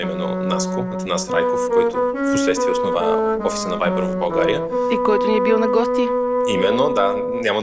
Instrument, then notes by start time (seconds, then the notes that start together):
bassoon
0.01 F#3
1.26 B3
1.69 A#3
1.92 B3
2.13 C#4
2.54 B3
2.99 A3
3.38 G#3
3.83 F#3
4.28 E3
4.68 B3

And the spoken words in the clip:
именно Наско, Атанас Райков, който в последствие основа офиса на Viber в България. И който ни е бил на гости. Именно, да, няма